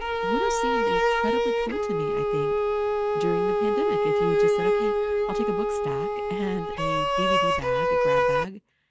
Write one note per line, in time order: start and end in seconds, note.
0.00 1.69 A#4
1.71 6.76 G#4
6.76 7.61 C#5
7.62 8.45 B4